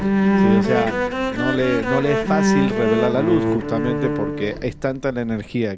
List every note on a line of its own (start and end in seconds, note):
0.00 0.64 G3
0.64 0.87 A3
0.90 1.11 B3
1.11 1.34 C4
1.36 1.58 D4
1.61 1.83 C#4
1.83 2.03 B3
2.03 2.26 A3
2.26 2.69 G3
2.69 3.14 A3
3.14 3.59 A2
3.61 4.51 D3